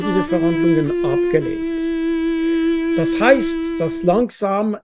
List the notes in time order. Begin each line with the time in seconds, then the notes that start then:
0.00 D4
0.28 E4
0.86 F4
1.40 E4